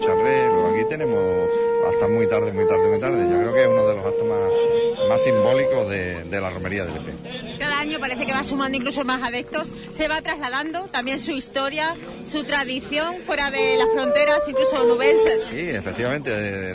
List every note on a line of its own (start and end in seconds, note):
0.00 0.97 A4
0.99 2.54 A#4
2.54 3.02 A4
3.04 3.49 F4
3.49 3.98 C5
4.01 4.97 A#4
4.97 5.93 C5
5.93 13.55 A#4
13.55 14.02 A4
14.02 14.50 D5
14.52 14.76 C5
14.78 15.00 A#4
15.00 15.49 A4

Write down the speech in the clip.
charrés. Luego aquí tenemos hasta muy tarde, muy tarde, muy tarde. Yo creo que es uno de los actos más, más simbólicos de, de la romería del Lepe. Cada año parece que va sumando incluso más adeptos, se va trasladando también su historia, su tradición fuera de las fronteras, incluso nubenses. Sí, efectivamente. De,